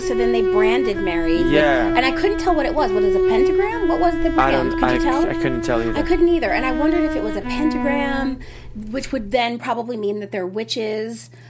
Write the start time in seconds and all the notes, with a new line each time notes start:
0.00 F#4
0.93 E4
2.77 F#4
3.70 E4
6.46 D#4
7.42 B3